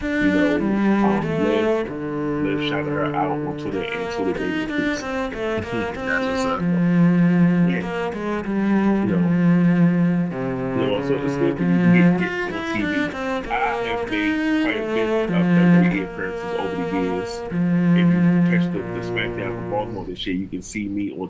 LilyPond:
\new Staff \with { instrumentName = "cello" } { \time 4/4 \tempo 4 = 96 d'4 g4 a4 d4~ | d2 ais4 dis'8 d'8 | c'8 a8 ais8 c'4 f4.~ | f8 ais8 gis8 g4 f4.~ |
f8 c4 cis4 f4 f'8 | e'8 d'8 c'8 ais4 dis'4 a8~ | a8 f4 ais2~ ais8 | f2 ais,2 | }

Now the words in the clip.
you know, um, Liv Liv shouted her out on Twitter, and so did Damian Priest. That's what's up. Yeah, you know, you know, so it's good when you can get get on TV. I have made quite a bit of WWE appearances over the years. If you catch the, the SmackDown from Baltimore this year, you can see me on